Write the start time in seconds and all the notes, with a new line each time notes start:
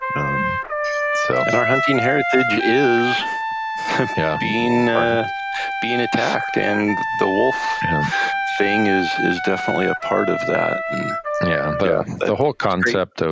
0.00 C5
0.69 D5
1.32 E5
1.95 F5
2.59 G5
3.20 A5
4.94 G5
6.86 A5
8.10 G5
9.35 F#5
10.00 E5
11.24 D5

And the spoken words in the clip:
Um, so, and our hunting heritage is yeah. being uh, being attacked, and the wolf yeah. thing is is definitely a part of that. And yeah, the, yeah, the whole concept great.